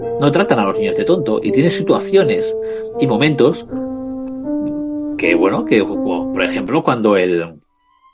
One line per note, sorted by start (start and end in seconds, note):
0.00 0.71 A#3
0.71 1.45 A3
1.46 2.20 G3
2.20 2.93 A3
2.93 3.67 A#3
3.71 4.43 C4
4.43 5.18 D4
5.22 5.92 D#4
5.92 6.66 C4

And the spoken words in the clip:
No tratan a los niños de tonto y tienen situaciones y momentos que, bueno, que, por ejemplo, cuando el,